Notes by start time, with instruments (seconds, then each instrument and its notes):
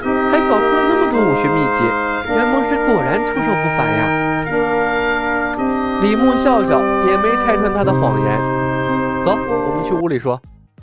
0.00 tuba C4, saxophone D#4, trumpet G4, oboe D#5
0.57 tuba A#3
1.11 tuba G#3, trumpet C5, oboe F5
2.24 tuba A#3, saxophone D4, trumpet A#4
3.34 tuba D#3, saxophone D#4, oboe G5
4.45 tuba A#3, saxophone D4, oboe F5
5.56 tuba C4, trumpet G4, oboe D#5
6.12 saxophone C4
6.67 tuba G3, oboe D5
7.23 saxophone B3
7.81 tuba C3, saxophone D#4, oboe C5
8.87 tuba C4
9.46 tuba A#3, saxophone D4